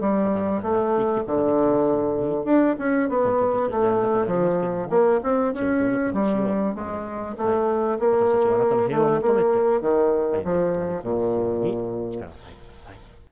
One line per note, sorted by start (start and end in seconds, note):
0.00 0.61 G3
0.62 1.23 A3
1.26 2.44 D3
2.44 2.75 D4
2.78 3.09 C#4
3.09 3.70 B3
3.70 4.26 A3
4.26 4.88 F3
4.90 5.20 A#3
5.23 5.53 C4
5.53 6.13 C#4
6.13 6.74 G3
6.74 7.36 G#3
7.37 7.98 A3
7.99 8.90 A#3
8.90 9.21 A3
9.21 9.81 A#3
9.81 10.42 D#3
10.44 11.02 F3
11.02 12.25 A#2